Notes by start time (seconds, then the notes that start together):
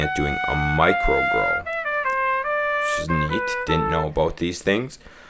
0.00 F#5
0.80 F5
1.65 E5
1.84 D5
2.04 C5
2.44 D5
3.08 C5
3.29 B4
3.67 A4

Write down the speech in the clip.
at doing a micro grow, which is neat. Didn't know about these things.